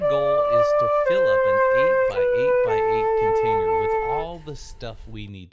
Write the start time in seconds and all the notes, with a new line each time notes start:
0.00 D5
1.05 C5
2.14 B4
2.67 A4